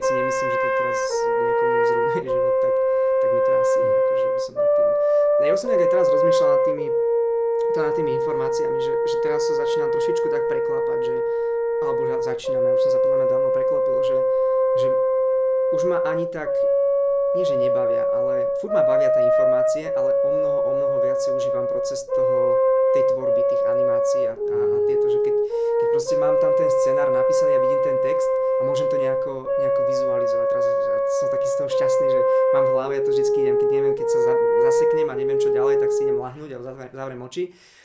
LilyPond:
\new Staff \with { instrumentName = "horn" } { \time 4/4 \tempo 4 = 53 c''4 ais'4 c''2 | d''4 c''4 ais'2~ | ais'2. c''4~ | c''2~ c''8 cis''4.~ |
cis''8 dis''4 cis''2 c''8~ | c''8 cis''4 gis'4 ais'8 c''4~ | c''2 cis''2 | c''4 gis'4 ais'4 gis'4 | }